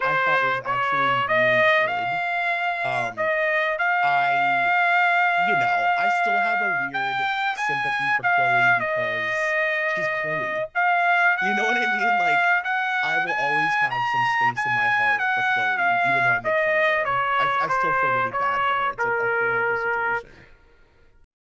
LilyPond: \new Staff \with { instrumentName = "trumpet" } { \time 4/4 \tempo 4 = 95 c''4 cis''4 dis''4 f''4~ | f''4 dis''4 f''2~ | f''2. g''4 | gis''4 f''4 dis''2~ |
dis''4 f''4 fis''4 f''4 | fis''4 gis''4 ais''4 gis''4 | fis''4 f''4 dis''4 cis''4 | c''4 cis''4 ais'2 | }